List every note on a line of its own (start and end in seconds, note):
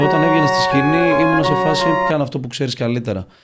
0.00 0.71 F#3
0.00 1.08 F#4
0.00 2.10 C#5
0.00 0.71 A#5
0.71 1.43 C#4
0.71 1.41 G#5
1.10 1.42 F4
1.42 2.10 F#3
1.42 1.77 F#4
1.42 2.10 A#5
1.78 2.10 F4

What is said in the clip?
Όταν έβγαινα στη σκηνή, ήμουνα σε φάση κάνω αυτό που ξέρεις καλύτερα.